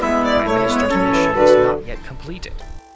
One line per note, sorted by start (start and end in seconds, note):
0.00 0.44 G#3
0.00 0.44 B3
0.00 0.88 E4
0.00 0.23 E5
0.24 0.46 D5
0.44 0.66 A3
0.44 0.68 A3
0.44 1.34 C#5
0.67 0.89 G#3
0.67 0.88 B3
0.88 1.10 F#3
0.88 1.32 C#4
0.88 1.77 A4
1.10 1.32 E3
1.34 1.79 D3
1.34 1.78 F#4
1.34 1.77 B4